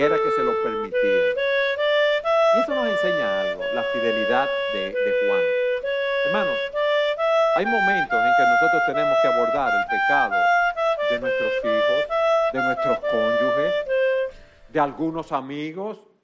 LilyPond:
\new Staff \with { instrumentName = "clarinet" } { \time 4/4 \tempo 4 = 134 a'2 b'4 cis''4 | d''4 e''4 d''2 | cis''2. b'4~ | b'4 cis''2 d''4 |
e''4 g''4 f''2 | e''4. f''8 g''4 f''4 | e''8 d''8 c''4 d''4 e''4 | f''8 e''8 d''2 c''4 | }